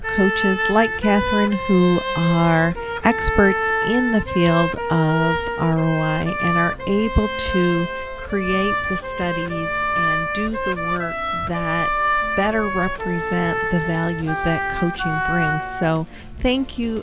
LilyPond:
\new Staff \with { instrumentName = "oboe" } { \time 4/4 \tempo 4 = 120 a'2 b'4 c''4~ | c''4. ais'8 a'2~ | a'8 c''4 ais'2 c''8~ | c''8 d''4 c''2~ c''8~ |
c''8 d''4. c''4 d''4~ | d''4 c''8 d''8 e''4 d''4~ | d''4 cis''4 a'2~ | a'8 g'4. fis'2 | }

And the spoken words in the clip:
coaches like Catherine who are experts in the field of ROI and are able to create the studies and do the work that better represent the value that coaching brings. So, thank you